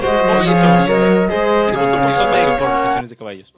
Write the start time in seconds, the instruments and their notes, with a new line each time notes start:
0.00 cello G#3, trombone F#4, violin C5, flute D#5
0.24 cello F#3
0.42 cello F3, trombone G#4, violin C#5, flute F5
0.85 cello F#3, trombone A#4, flute D#5
1.29 cello G#3, trombone G#4, violin C5
1.73 cello C#3, violin C#5, flute F5
2.14 cello B3
2.59 cello A#3, trombone C#4, flute F#5